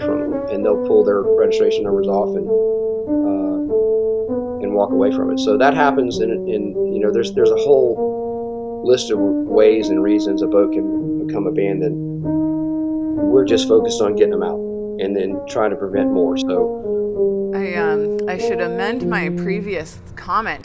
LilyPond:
\new Staff \with { instrumentName = "tuba" } { \time 4/4 \tempo 4 = 98 d'8 cis'8 b4 a4 g4 | a4 d'4 a4 b4 | c'2 fis4 g4 | a4 ais2 d'8 ais8 |
dis'2 dis2 | dis'4. d'8 c'8 ais8 gis4~ | gis4 cis'4 c'4 ais8 gis8 | g4 gis4 ais4 f4 | }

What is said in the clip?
from them and they'll pull their registration numbers off and uh, and walk away from it. So that happens, in in you know there's there's a whole list of ways and reasons a boat can become abandoned. We're just focused on getting them out and then trying to prevent more. So I um I should amend my previous comment